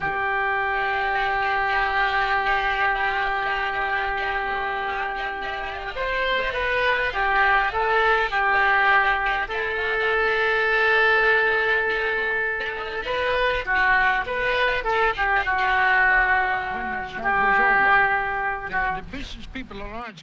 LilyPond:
\new Staff \with { instrumentName = "oboe" } { \time 4/4 \tempo 4 = 101 g'1~ | g'1~ | g'2 c''4 b'4 | g'4 a'4 g'2 |
a'1~ | a'2 b'4 fis'4 | b'4 a'8 g'8 fis'2~ | fis'4 g'2~ g'8 fis'8 | }